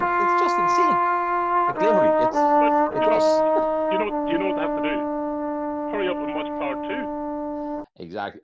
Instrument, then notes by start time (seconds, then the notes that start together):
trombone
0.00 F4
1.75 D#4
2.32 D4
2.91 D#4
4.07 D4